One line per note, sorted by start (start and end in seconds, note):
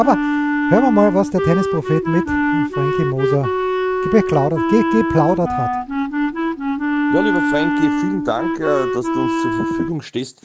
0.00 1.34 D4
1.34 1.79 G4
1.81 2.02 F#4
2.02 2.25 E4
2.25 2.69 D4
2.69 3.14 F#4
3.15 3.37 G4
3.40 4.51 F#4
4.51 5.41 E4
5.41 5.86 B3
5.86 6.08 C#4
6.09 6.31 D4
6.32 6.54 E4
6.56 6.77 C#4
6.77 8.34 D4
8.34 8.57 E4
8.59 9.00 F#4
9.00 9.90 E4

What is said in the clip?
Aber hören wir mal, was der Tennisprophet mit Frankie Moser geplaudert, geplaudert hat. Ja, lieber Frankie, vielen Dank, äh, dass du uns zur Verfügung stehst.